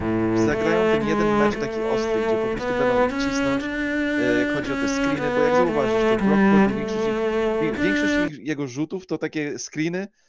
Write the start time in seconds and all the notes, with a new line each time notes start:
0.00 A2
0.51 A3
1.01 G#3
1.54 A3
2.58 B3
3.09 C#4
3.60 D4
4.65 C#4
5.18 B3
5.67 A3
6.20 G3
6.69 A3
7.77 D4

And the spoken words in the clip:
zagrają ten jeden mecz taki ostry, gdzie po prostu będą ich cisnąć, e, jak chodzi o te screeny, bo jak zauważysz, to Brock Purdy, większość, ich, większość ich, jego rzutów to takie screeny,